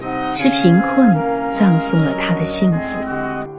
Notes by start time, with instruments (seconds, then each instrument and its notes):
0.00 bassoon C4, clarinet D#4, oboe D#5, flute F#5
0.36 bassoon C#4, clarinet C#4, oboe G#4, flute F5
0.78 bassoon C4
1.13 bassoon A#3, oboe A#4
1.53 bassoon G#3
1.93 bassoon F#3, flute D#5
2.70 bassoon G#3, clarinet C4, oboe G#4
3.05 oboe F#4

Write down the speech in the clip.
是贫困葬送了他的幸福。